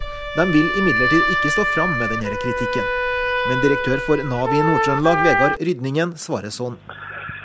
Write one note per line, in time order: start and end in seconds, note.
0.00 2.22 D5
2.23 4.44 B4
4.44 5.00 A4
5.03 5.57 G4